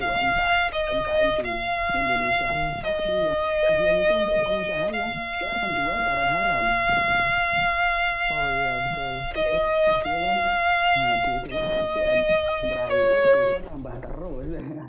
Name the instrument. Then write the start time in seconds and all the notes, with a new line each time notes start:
violin
0.00 F5
0.72 D#5
1.44 F5
2.83 D#5
4.92 F5
9.35 D#5
10.04 F5
11.51 D#5
12.89 C#5